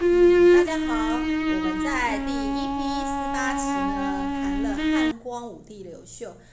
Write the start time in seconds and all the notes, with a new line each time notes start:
0.00 F4
0.65 D#4
2.07 C#4
4.77 D#4